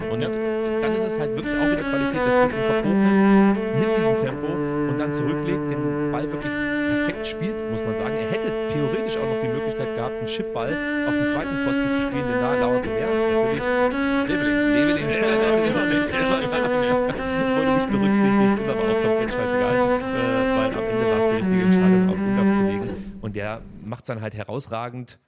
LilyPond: \new Staff \with { instrumentName = "cello" } { \time 4/4 \tempo 4 = 84 a2 d'8 cis'8 b8 a8 | g4 a4 d2~ | d4 d'4 a2~ | a2. d'4 |
cis'4 b4 a4 b8 cis'8 | d'4 a4 d'8 c'8 b4 | c'4 g4 a4 b4 | c'4 a4 fis4 g4 | }